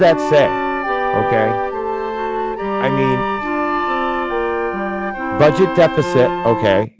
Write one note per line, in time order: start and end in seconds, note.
0.00 0.42 D4
0.00 0.83 F#4
0.00 1.73 D5
0.00 0.82 A5
0.42 0.85 C#4
0.82 1.71 B3
0.82 2.12 G4
0.82 1.68 G5
1.70 2.57 A3
1.70 2.57 C5
1.70 2.55 A5
2.13 2.55 F#4
2.55 3.40 G3
2.55 3.41 G4
2.55 5.13 D5
2.55 3.40 A#5
3.40 3.83 D4
3.40 5.14 F4
3.40 4.26 A5
3.86 4.29 C4
4.28 4.72 A#3
4.28 5.99 G5
4.72 5.14 G3
5.13 6.00 C4
5.13 5.98 E4
5.13 6.84 C5
5.98 6.84 F3
5.98 6.41 F4
5.98 6.84 A5
6.45 6.84 E4